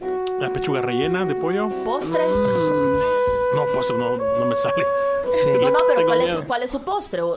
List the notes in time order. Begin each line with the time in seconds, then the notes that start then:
0.01 F#4
2.10 B4
4.18 C#5
5.24 B4